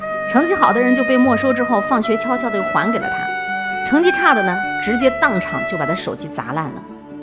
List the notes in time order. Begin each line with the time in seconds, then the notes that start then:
0.00 D#5
2.02 E5
3.01 F#5
4.02 G5
4.51 F#5
5.00 E5